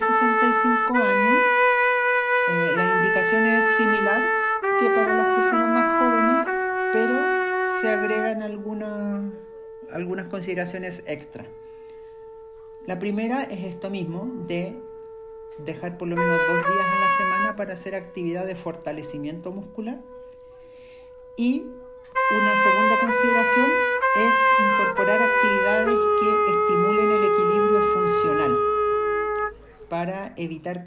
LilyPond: \new Staff \with { instrumentName = "trumpet" } { \time 4/4 \tempo 4 = 65 a'4 b'2 a'4~ | a'4 g'8 fis'8 e'4 fis'4~ | fis'4 a'2.~ | a'1~ |
a'4. b'8 cis''4 b'4~ | b'1 | c''4 b'4 c''4 b'4 | gis'1 | }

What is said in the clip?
65 años, eh, la indicación es similar que para las personas más jóvenes, pero se agregan algunas, algunas consideraciones extra. La primera es esto mismo, de dejar por lo menos dos días a la semana para hacer actividad de fortalecimiento muscular. Y una segunda consideración es incorporar actividades que estimulen el equilibrio funcional para evitar